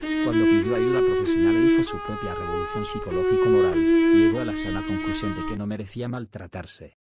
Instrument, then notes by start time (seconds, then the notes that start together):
viola
0.02 D#4
0.32 E4
0.62 F#4
1.25 E4
1.86 G#4
3.10 F#4
3.72 E4
4.33 D#4